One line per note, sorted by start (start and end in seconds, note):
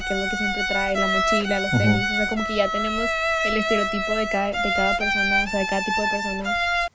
0.00 0.94 F#5
0.94 1.42 E5
1.44 2.36 F#5
2.36 4.50 E5
4.53 5.00 F5
5.00 5.46 G5
5.46 6.41 A5
6.44 6.88 F5